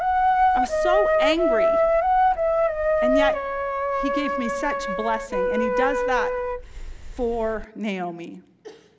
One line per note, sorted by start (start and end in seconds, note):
0.00 0.66 F#5
0.68 1.34 D#5
1.36 2.01 E5
2.01 2.34 F#5
2.35 2.68 E5
2.68 3.33 D#5
3.33 5.30 C#5
5.30 6.61 B4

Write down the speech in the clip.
I was so angry. And yet he gave me such blessing and he does that for Naomi.